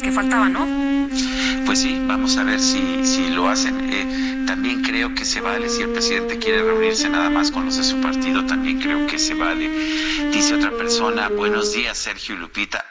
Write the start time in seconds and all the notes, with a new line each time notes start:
0.00 C4
0.56 C#4
1.08 C4
5.38 A#3
6.43 A3
6.98 D4
7.51 C4
8.83 D4
9.12 D#4
10.17 D4
10.70 A#3
11.26 G#3